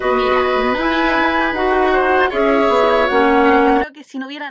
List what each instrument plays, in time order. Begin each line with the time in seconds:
0.00 bassoon B3, clarinet F#4, oboe B4, flute D#5
0.78 clarinet E4, bassoon E4, flute G#5
1.51 bassoon D#4, clarinet F#4, flute F#5
1.92 oboe C5
2.29 bassoon C#4, clarinet G#4, oboe C#5, flute E5
2.69 bassoon B3
3.08 bassoon A#3, clarinet C#4, flute F#5